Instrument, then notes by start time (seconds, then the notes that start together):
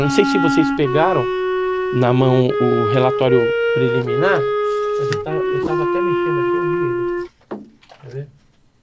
clarinet
0.00 C#4
0.82 F#4
2.46 G#4
3.24 A#4
4.04 G#4
5.26 F#4
5.65 F4